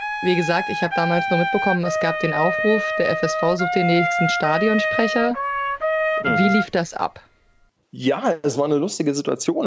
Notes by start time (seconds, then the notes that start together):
0.00 G#5
0.90 G5
1.82 D#5
3.58 F5
4.42 D#5
5.34 C#5
5.80 D#5
6.23 F5